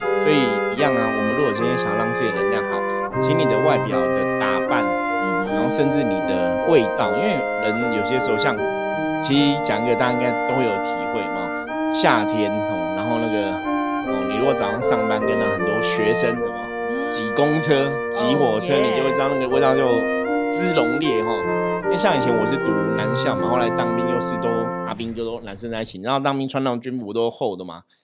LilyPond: <<
  \new Staff \with { instrumentName = "trumpet" } { \time 4/4 \tempo 4 = 77 f''4 dis''4 d''2 | c''4 dis''4 f''4 g''4~ | g''4 f''2 g''4 | f''2. g''4~ |
g''2. f''8 dis''8 | d''8 dis''8 d''2. | c''4 d''8 dis''8 f''4 c''4 | ais'2 a'2 | }
  \new Staff \with { instrumentName = "horn" } { \time 4/4 b'4 c''2 b'4 | g'4 c''4. ais'4. | c''2 ais'2~ | ais'1~ |
ais'2 dis''8 d''8 c''8 ais'8 | a'4 ais'2. | c''4 ais'2 a'4 | g'2 f'2 | }
  \new Staff \with { instrumentName = "trombone" } { \time 4/4 gis'4 g'4 gis'4 g'8 f'8 | dis'4 g'4 f'4 dis'4~ | dis'2 d'4 dis'4 | d'2. dis'4~ |
dis'4. f'8 g'4 c'4 | f'1~ | f'2.~ f'8 dis'8 | d'4 c'2. | }
  \new Staff \with { instrumentName = "tuba" } { \time 4/4 g4 c'4 f4 g4 | c4 c'4 d'4 dis'8 d'8 | c'8 ais8 gis4 ais8 gis8 g8 dis8 | ais2. dis'4~ |
dis'4. d'8 c'8 ais8 a8 g8 | f4 ais2. | a4 ais8 c'8 d'8 dis'8 f'8 f8 | g8 f8 e8 c8 f2 | }
>>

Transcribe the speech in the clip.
所以一样啊，我们如果今天想要让自己的能量好，请你的外表的打扮，嗯哼，然后甚至你的味道，因为人有些时候像，其实讲一个大家应该都会有体会嘛，夏天哦，然后那个哦，你如果早上上班跟那很多学生的嘛，嗯挤公车、挤哦火车，你就会知道那个味道就滋浓烈哈。因为像以前我是读男校嘛，后来当兵又是都阿兵哥都男生在一起，然后当兵穿那种军服都厚的嘛，